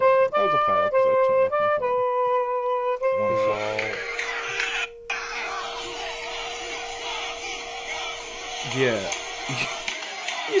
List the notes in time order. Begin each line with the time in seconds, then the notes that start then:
0.00 C5
0.31 D5
0.91 C5
1.49 D5
1.79 B4
2.99 C5
3.58 A#4